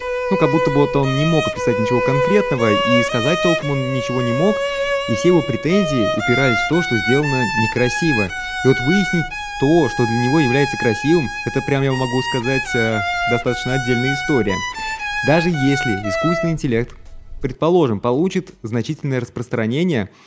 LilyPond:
\new Staff \with { instrumentName = "violin" } { \time 4/4 \tempo 4 = 116 b'2 dis''4 b'4~ | b'4 cis''4 dis''4 cis''4~ | cis''2. dis''4 | f''4 fis''4 a''4 gis''4 |
fis''2 gis''2~ | gis''2. ais''4 | gis''8 fis''8 f''4 fis''2 | b''8 a''8 gis''4 fis''4 e''4 | }